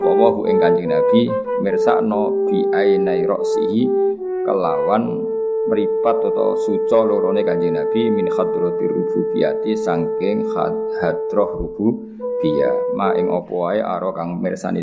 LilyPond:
\new Staff \with { instrumentName = "horn" } { \time 4/4 \tempo 4 = 143 g'4 a'4 b'4 c''8 b'8 | a'4 g'2. | a'4 g'4 fis'4 b'4 | a'1~ |
a'1~ | a'1~ | a'1~ | a'4 b'2 a'4 | }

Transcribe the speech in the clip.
Allah ing Kanjeng Nabi mirsakno bi ainai ra'sihi kelawan meripat atau suco lorone Kanjeng Nabi min hadratir rububiyati saking hadroh rububiyah. Ma ing apa wae aro kang mirsani